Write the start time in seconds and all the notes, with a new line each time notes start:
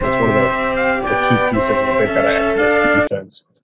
0.00 C3 G4 C5 E5
0.50 C4
0.76 F5
1.01 D5 G5
1.07 B3
1.52 C4 C5 E5
2.06 C#4 A4 E5
2.56 D4 D5 F5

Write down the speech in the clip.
That's one of the the key pieces that they've got to add to this defense.